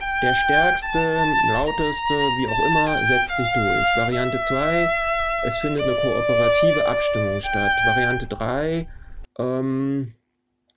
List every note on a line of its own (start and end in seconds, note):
0.00 0.82 G5
0.82 1.64 A5
1.66 2.47 A#5
2.47 2.87 A5
2.87 3.28 G5
3.28 4.11 F5
4.11 5.76 E5
5.78 7.42 D5
7.42 8.24 G5